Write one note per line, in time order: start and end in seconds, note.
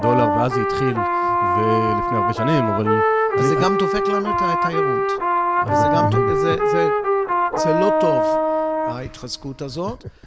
0.00 0.47 D4
0.50 0.95 G4
0.95 2.36 F4
2.36 2.83 E4
2.85 3.30 A4
3.30 4.24 G4
4.24 4.71 F4
4.72 5.19 G4
5.19 5.66 F4
5.67 6.12 D4
6.12 6.58 G4
6.58 7.03 G#4
7.03 7.27 G4
7.28 7.51 F4
7.56 8.96 D#4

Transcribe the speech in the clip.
דולר, ואז זה התחיל, ולפני הרבה שנים, אבל... וזה אני, גם אני... דופק לנו את התיירות. וזה גם, זה, זה, זה לא טוב, ההתחזקות הזאת,